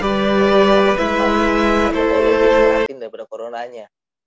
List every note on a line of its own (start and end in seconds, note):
0.00 0.95 G3
0.00 0.96 G4
0.00 1.92 B4
0.00 0.97 D5
0.97 1.91 G#3
0.97 2.86 E4
0.97 1.92 E5
1.91 2.86 A3
1.91 2.86 A4
1.91 2.86 C5